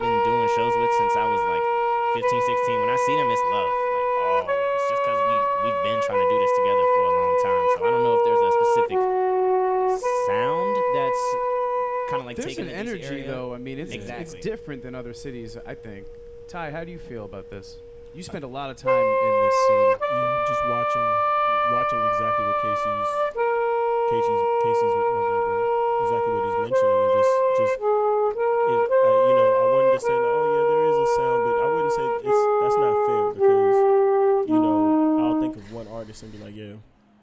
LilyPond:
\new Staff \with { instrumentName = "saxophone" } { \time 4/4 \tempo 4 = 54 ais'2 b'2 | cis''4. b'4. ais'4 | fis'4 b'2 ais'4~ | ais'1~ |
ais'4 c''4 d''2~ | d''4 ais'2. | c''4 gis'8 ais'8 c''4 ais'4~ | ais'4 gis'4 g'4 dis'4 | }